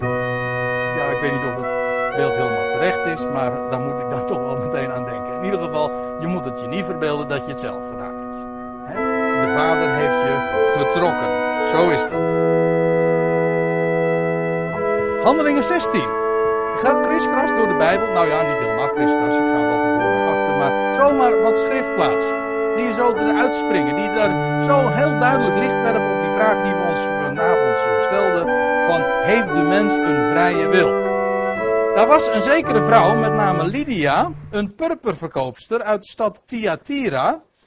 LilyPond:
<<
  \new Staff \with { instrumentName = "trumpet" } { \time 4/4 \tempo 4 = 57 dis''4. e''8 fis''4 dis''4~ | dis''1~ | dis''8 e''8 fis''8 g''4 fis''4 e''8~ | e''2. cis''4 |
d''4 e''4 fis''4 g''4 | e''2 fis''2 | g''2 fis''4 g''4 | fis''4 e''2 d''4 | }
  \new Staff \with { instrumentName = "horn" } { \time 4/4 b'2 cis''4 b'4~ | b'1~ | b'8 a'4 b'8 c''8 b'8 a'8 gis'8~ | gis'2 b'4 a'4~ |
a'8 gis'8 a'2 b'4 | a'1 | b'2 c''4 b'4 | a'4 b'4 cis''4 a'4 | }
  \new Staff \with { instrumentName = "trombone" } { \time 4/4 fis'1~ | fis'1~ | fis'8 e'2 dis'4 b8~ | b2 e'2 |
d'4 e'4 d'2 | cis'2 d'2~ | d'2 a'4 d'8 e'8 | fis'8 a'8 g'8 fis'8 e'4 fis'4 | }
  \new Staff \with { instrumentName = "tuba" } { \time 4/4 b,4 b4 ais4 b4~ | b1~ | b8 c'4 b8 a8 b4 e8~ | e2 gis4 a4 |
b4 cis'4 d'4 g4 | a2 d'4 d4 | g2 a4 b8 cis'8 | d'4 g4 a4 d4 | }
>>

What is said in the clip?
Ja, ik weet niet of het beeld helemaal terecht is, maar daar moet ik dan toch wel meteen aan denken. In ieder geval, je moet het je niet verbeelden dat je het zelf gedaan hebt. De vader heeft je getrokken. Zo is dat. Handelingen 16. Ik ga kriskras door de Bijbel. Nou ja, niet helemaal kriskras. Ik ga wel van voor naar achter. Maar zomaar wat schriftplaatsen. Die zo eruit springen. Die daar zo heel duidelijk licht werpen op die vraag die we ons vanavond zo stelden. Van, heeft de mens een vrije wil? Daar was een zekere vrouw, met name Lydia, een purperverkoopster uit de stad Thyatira.